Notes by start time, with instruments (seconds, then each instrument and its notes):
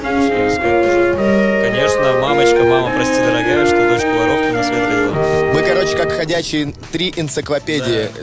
0.00 viola C#4, double bass C#4, horn G#4, trumpet F5
0.29 double bass C4, viola D#4
0.61 double bass A#3, viola F4, horn C#5
0.86 double bass G#3
1.16 double bass G3, viola A#4, trumpet D#5
1.72 double bass G#3, viola G#4, horn C5
1.96 viola G4
2.26 double bass A#3, viola F4, horn A#4, trumpet F5
2.55 trumpet G5
2.83 double bass C4, viola D#4, horn C5, trumpet G#5
3.41 double bass D4, viola F4, horn A#4
3.56 trumpet F5
3.98 double bass D#4, viola D#4, trumpet G5
4.53 double bass A#3, viola D4, trumpet F5
4.85 horn G#4
5.11 double bass D#3, viola A#3, horn G4, trumpet D#5